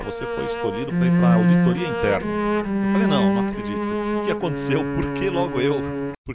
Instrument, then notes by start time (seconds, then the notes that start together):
cello
0.01 A#3
0.90 F3
1.76 A#3
2.21 G#3
2.64 G3
3.52 G#3
4.40 C#3